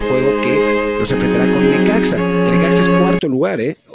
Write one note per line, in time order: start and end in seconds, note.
0.00 1.07 G#3
0.00 1.07 D#4
0.00 1.07 G#4
0.00 1.07 C5
1.07 2.12 F#3
1.07 2.16 C4
1.07 2.14 D#4
1.07 2.15 G#4
2.12 3.19 F3
2.12 3.19 C#4
2.12 3.19 G#4
2.12 3.19 C#5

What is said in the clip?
juego que los enfrentará con Necaxa, que Necaxa es cuarto lugar, ¿eh?